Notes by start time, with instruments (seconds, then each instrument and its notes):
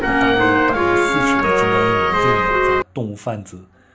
0.00 double bass A#3, clarinet C#4, trumpet A#4, oboe F#5
0.35 clarinet D#4, trumpet C5
0.72 double bass G#3, clarinet F4, trumpet C#5, oboe F5
1.08 clarinet C#4
1.42 double bass F#3, clarinet A#4, oboe D#5
2.12 double bass G#3, clarinet G#4, trumpet C5
2.50 clarinet F#4